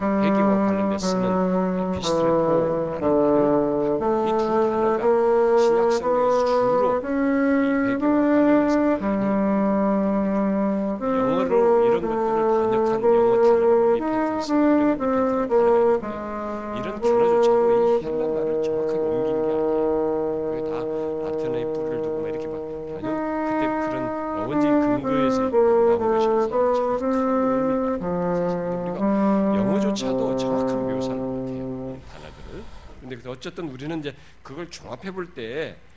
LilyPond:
\new Staff \with { instrumentName = "bassoon" } { \time 4/4 \tempo 4 = 60 g4 fis4 e4 d4 | a4 ais4 b4 cis'4 | d'4 g2 c'8 ais8 | a4 ais4 dis'8 d'8 c'8 ais8 |
gis4 ais4 dis2~ | dis2. dis'4~ | dis'8 d'8 c'8 ais8 a8 b8 c'4 | f4 g4 c2 | }